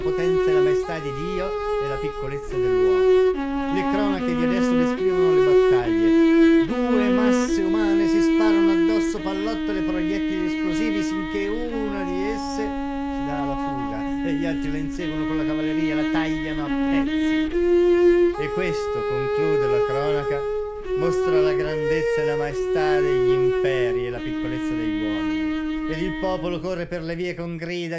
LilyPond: \new Staff \with { instrumentName = "viola" } { \time 4/4 \tempo 4 = 72 fis'4 gis'2 fis'4 | cis'4 b4 fis'4 e'4 | b4 e'2 dis'4~ | dis'2 cis'2~ |
cis'2 dis'2 | cis'8 dis'8 f'4 gis'2~ | gis'4 fis'4 ais'4 fis'4~ | fis'4 dis'2. | }